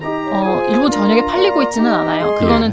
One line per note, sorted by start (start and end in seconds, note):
0.00 0.43 D#4
0.00 0.44 G4
0.00 0.23 D#5
0.00 0.42 A#5
0.24 0.45 C#5
0.42 0.87 F4
0.42 0.85 G#4
0.42 0.88 C5
0.42 0.86 G#5
0.85 1.31 D4
0.85 1.73 F4
0.85 1.32 A#4
0.85 2.19 A#5
1.33 1.75 A#3
1.33 1.76 D5
1.75 2.19 D#4
1.75 2.22 G4
1.75 2.62 D#5
2.19 2.62 G#3
2.19 2.44 G#4
2.19 2.62 C6
2.44 2.62 G4